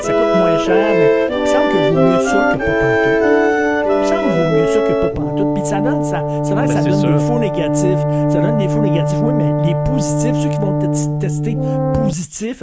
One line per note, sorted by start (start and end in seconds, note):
0.00 0.65 G#3
0.00 1.30 E4
0.00 0.64 B4
0.00 0.67 E5
0.65 1.28 A3
0.65 1.29 A4
0.65 1.29 C5
1.28 1.91 B3
1.28 1.93 D4
1.28 2.59 G4
1.28 1.93 D5
1.93 2.24 C4
1.93 2.56 C4
1.93 2.23 E5
2.23 2.58 D4
2.23 2.55 F5
2.56 3.20 C#4
2.56 3.53 E4
2.56 3.85 A4
2.56 3.20 G5
3.20 3.84 D4
3.20 3.84 F#5
3.56 4.19 D4
3.84 4.47 G3
3.84 4.49 B4
3.84 5.12 E5
4.19 4.33 C#4
4.33 4.48 B3
4.48 5.12 A3
4.48 5.12 C#4
4.48 12.13 A4
5.12 12.13 D3
5.12 11.50 D4
5.12 12.13 F#5
11.54 12.13 C4